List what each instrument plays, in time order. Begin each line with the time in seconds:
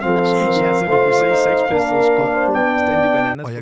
0.00 tuba F3, trombone C4, horn A4, trumpet F5
0.45 horn A#4
0.86 tuba A3, trombone F4, horn C5
1.29 trombone D#4
1.68 tuba A#3, trombone D4, horn A#4
2.32 horn C5
2.53 tuba B3, horn D5, trumpet G5